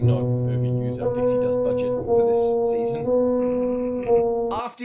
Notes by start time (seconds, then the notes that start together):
0.01 B2
1.00 B3
2.07 A#3
3.04 B3
4.06 A#3